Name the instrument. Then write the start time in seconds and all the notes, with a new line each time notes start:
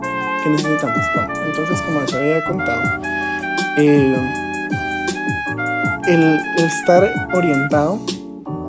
trumpet
0.01 C5
0.63 D5
0.85 E5
1.28 D5
2.11 E5
2.58 F5
3.02 G#5
3.41 G5
3.86 G#5
4.70 G5
5.14 G#5
5.57 F5
6.02 G5
6.43 G#5
6.83 F#5
7.28 F5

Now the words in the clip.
que necesitamos. Bueno, entonces como les había contado, eh, el estar orientado